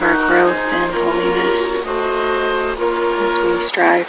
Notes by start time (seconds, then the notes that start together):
0.00 D#4 F#4 A#4
0.45 G#4 C5
0.90 A#3 F4 A#4 C#5
1.83 A3 F#4 C5 D#5
2.76 A#3 F4 A#4 C#5